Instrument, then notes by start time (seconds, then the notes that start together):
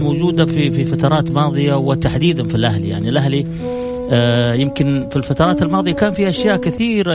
tuba
0.00 E3
3.59 B3
4.56 C#4
5.42 D4
5.89 C#4
6.36 B3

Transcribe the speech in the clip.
موجودة في في فترات ماضية وتحديدا في الأهلي. يعني الأهلي آه، يمكن في الفترات الماضية كان في أشياء كثيرة.